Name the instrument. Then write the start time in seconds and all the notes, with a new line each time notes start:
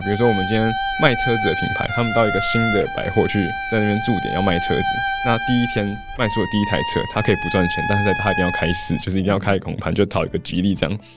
violin
0.00 G5
1.87 F5
2.84 G5
6.19 A#5
7.15 G#5